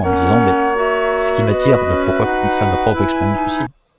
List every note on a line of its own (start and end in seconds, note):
0.00 1.49 A#3
0.00 0.73 C#4
0.00 1.45 C#5
0.00 0.75 F#5
0.74 2.91 F#4
0.74 1.48 E5
1.45 1.86 B3
1.45 3.64 B4
1.45 2.03 D#5
1.86 2.22 C#4
2.05 2.21 E5
2.21 2.93 D#4
2.21 2.94 F#5
2.91 3.28 E4
2.91 3.67 E4
2.91 3.67 G#5
3.32 3.67 D#4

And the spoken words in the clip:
en me disant, mais ce qui m'attire, donc pourquoi pas me faire ma propre expérience aussi